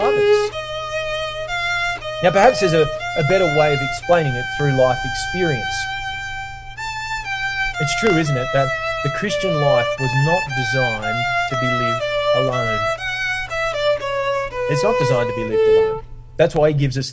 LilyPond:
\new Staff \with { instrumentName = "violin" } { \time 4/4 \tempo 4 = 120 gis'4 dis''2 f''4 | dis''2 f''2 | g''1~ | g''4. a''4 g''4 f''8~ |
f''8 e''2 d''4. | a''4 g''4 f''4 e''4 | d''4 e''4 fis''4 e''8 d''8 | cis''4 b'2 a'4 | }